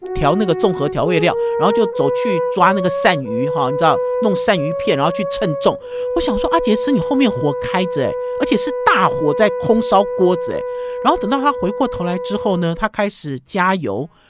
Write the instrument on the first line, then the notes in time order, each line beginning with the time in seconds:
horn
0.02 F#4
0.99 G#4
1.28 A#4
1.92 B4
2.56 C#5
3.24 B4
4.51 C#5
5.80 B4